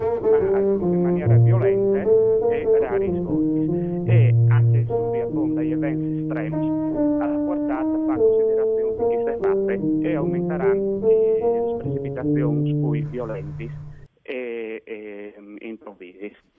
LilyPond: \new Staff \with { instrumentName = "tuba" } { \time 4/4 \tempo 4 = 147 ais8 a8 g4 f4 ais,4 | g4 a4 ais8 a8 g8 f8 | dis4 f4 ais,2 | ais4 dis2. |
dis'4 d'2 dis'4 | a2 ais4 g4 | dis4 f4 g4 a4 | ais4 cis4 d2 | }